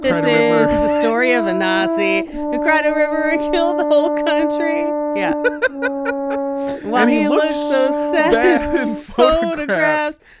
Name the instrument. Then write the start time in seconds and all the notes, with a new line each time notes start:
horn
0.00 D4
1.13 E4
2.26 D4
5.67 C#4
6.81 D4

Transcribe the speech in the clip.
This cried a river. is the story of a Nazi who cried a river and killed the whole country. Yeah. While And he, he looks so sad in photographs. photographs.